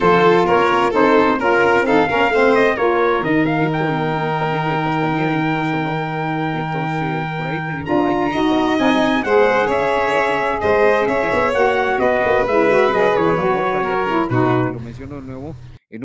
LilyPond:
<<
  \new Staff \with { instrumentName = "trumpet" } { \time 4/4 \tempo 4 = 130 c''4 cis''4 c''4 ais'4 | f''4. dis''8 cis''4 dis''8 f''8 | g''1~ | g''1~ |
g''4 ais''2 gis''4 | fis''4 e''2 dis''4 | e''4 fis''4 dis''4 e''4 | dis''8 cis''2~ cis''8 b'4 | }
  \new Staff \with { instrumentName = "violin" } { \time 4/4 a'4 ais'4 a'4 ais'4 | a'8 ais'8 c''4 ais'2~ | ais'1~ | ais'1~ |
ais'2 dis''2 | c''4 cis''2 c''4 | cis''2 b'2~ | b'2 ais'4 fis'4 | }
  \new Staff \with { instrumentName = "saxophone" } { \time 4/4 f'2 dis'4 f'4 | dis'8 cis'8 c'4 f'4 dis'4~ | dis'1~ | dis'1~ |
dis'4 f'4 fis'4 dis'4 | gis'1~ | gis'4 fis'2 e'8 fis'8 | gis'4 fis'4. e'8 dis'4 | }
  \new Staff \with { instrumentName = "tuba" } { \time 4/4 f4 ais4 c'4 cis'4 | c'8 ais8 a4 ais4 dis4~ | dis1~ | dis1~ |
dis4 d'4 dis'4 c'4 | gis4 cis'2 gis4 | cis'8 b8 ais4 b8 ais8 gis4 | fis8 e8 fis2 b,4 | }
>>